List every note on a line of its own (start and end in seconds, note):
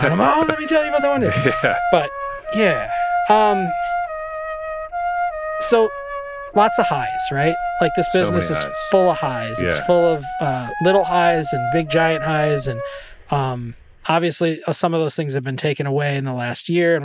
0.01 0.80 D#5
0.80 1.21 F5
1.22 1.62 D#5
1.62 2.00 F5
2.00 2.41 C#5
2.43 2.84 D#5
2.86 3.26 F5
3.26 3.67 F#5
3.67 4.06 F5
4.06 4.88 D#5
4.91 5.30 F5
5.30 5.69 D#5
5.69 6.51 C#5
6.53 6.92 F5
6.92 7.32 F#5
7.36 8.18 F5
8.18 9.78 D#5
9.78 10.18 F5
10.20 10.61 F#5
10.62 11.01 G#5
11.01 11.41 F#5
11.43 11.84 F5
11.86 12.63 D#5
12.63 13.04 C#5